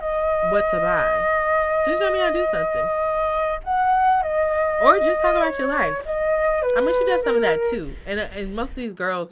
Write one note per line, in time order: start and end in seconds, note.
0.00 3.60 D#5
3.64 4.22 F#5
4.22 5.42 D#5
5.42 6.02 C#5
6.05 6.62 D#5
6.62 7.22 B4
7.22 7.82 A#4